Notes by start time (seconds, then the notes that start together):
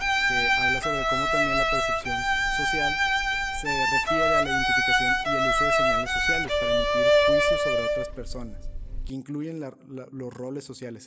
0.00 G5
0.82 E5
2.04 G5
3.64 A5
4.06 E5
4.45 F#5
5.24 E5
6.05 F#5
6.49 D5